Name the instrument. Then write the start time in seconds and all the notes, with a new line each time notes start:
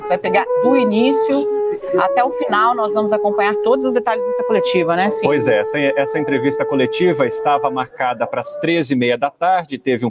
horn
0.00 G#4
0.24 A4
0.46 B4
0.91 A4
1.33 G#4
1.80 C#5
2.27 B4
2.48 F#4
2.70 G#4
4.05 B4
4.95 A4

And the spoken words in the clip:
Você vai pegar do início até o final, nós vamos acompanhar todos os detalhes dessa coletiva, né? Sim. Pois é, essa, essa entrevista coletiva estava marcada para as 13h30 da tarde, teve um